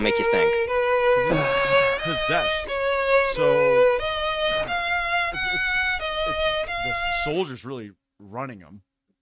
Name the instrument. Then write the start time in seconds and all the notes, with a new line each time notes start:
violin
0.02 A#4
0.67 B4
1.32 C#5
1.98 D#5
2.68 C#5
3.35 B4
3.98 D#5
4.67 F5
5.33 F#5
5.99 D#5
6.67 F5